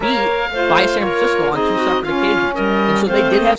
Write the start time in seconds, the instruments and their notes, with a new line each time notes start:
0.00 cello A#3, saxophone A#4, clarinet C#5, oboe F5
0.50 cello A3, saxophone F4, clarinet C5
1.00 cello A#3, clarinet A#4, oboe C#5
1.51 cello C4, saxophone D#4, clarinet G#4, oboe D#5
1.76 clarinet F#4
2.03 cello C#4, saxophone C#4, clarinet F4, oboe F5
2.53 cello G3, clarinet A#4, oboe D#5
3.06 cello A3, saxophone C4, clarinet C5, oboe F5
3.31 oboe D#5